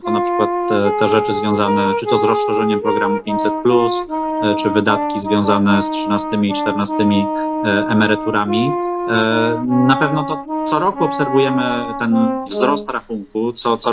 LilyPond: \new Staff \with { instrumentName = "saxophone" } { \time 4/4 \tempo 4 = 149 f'2 gis'2 | ais'4 gis'2 ais'4 | dis'4 f'4 dis'2 | d'4 dis'8 d'8 dis'2 |
d'4 dis'2.~ | dis'4 f'2 dis'4 | cis'2 dis'4 cis'4~ | cis'2 c'4 gis4 | }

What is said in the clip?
to na przykład te, te rzeczy związane czy to z rozszerzeniem programu 500, e, czy wydatki związane z 13 i 14 e, emeryturami. E, na pewno to co roku obserwujemy ten wzrost rachunku, co, co